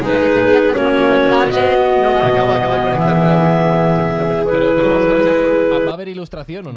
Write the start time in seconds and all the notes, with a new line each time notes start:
0.00 G#3 D#4 G#4 B4
0.73 A#3 C#4 F#4 C#5
1.49 B3 D#5
2.22 B2
2.94 E3 G#4 E5
4.45 E4 B4
4.81 F#3
5.17 G#3